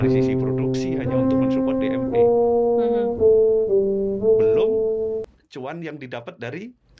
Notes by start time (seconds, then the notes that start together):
0.00 C3
1.05 C4
2.11 A#3
3.18 A3
3.68 G3
4.20 A3